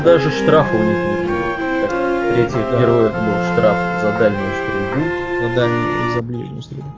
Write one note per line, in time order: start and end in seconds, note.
0.00 0.33 G#3
0.00 0.62 C4
0.00 0.31 G#4
0.00 1.27 G#5
0.31 0.65 G3
0.31 0.61 A#4
0.62 1.27 F3
0.62 1.24 C5
0.69 1.56 F4
1.27 1.60 A#3
1.27 1.58 C#5
1.27 1.87 G5
1.56 1.87 C4
1.56 1.87 E4
1.56 2.21 C5
1.87 2.49 C#4
1.87 2.48 F4
1.87 2.49 F5
2.21 2.51 A#4
2.48 3.13 C4
2.48 3.10 G4
2.48 5.58 C5
2.48 3.11 E5
3.11 4.36 F3
3.11 4.36 A4
3.11 4.32 F5
4.32 4.98 E4
4.32 4.94 G5
4.39 4.99 G4
4.98 5.60 F4
4.98 6.20 F4
4.98 5.60 A5
5.58 6.20 D4
5.58 6.20 D5
5.58 6.20 A#5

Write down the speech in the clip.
даже штрафа у них не будет. Как в третьих да. героях был штраф за дальнюю стрельбу. За дальнюю и за ближнюю стрельбу.